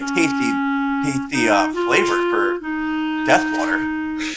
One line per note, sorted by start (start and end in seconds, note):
0.00 1.28 C#4
1.30 1.73 D#4
1.73 2.59 F4
2.59 4.33 D#4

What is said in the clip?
tasty, tasty uh, flavor for death water.